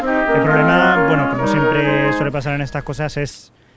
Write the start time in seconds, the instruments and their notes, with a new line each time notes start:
0.00 bassoon C4, clarinet D#4, oboe G4, flute D#5
0.26 bassoon A#3, clarinet C#4
0.45 bassoon A3, clarinet C4, oboe F4
0.70 bassoon F3
0.92 bassoon A#3, clarinet C#4, flute C#5
1.17 bassoon G#3
1.37 bassoon G3, clarinet D#4, oboe A#4
1.60 bassoon D#3
1.82 bassoon G#3, oboe G#4, flute C5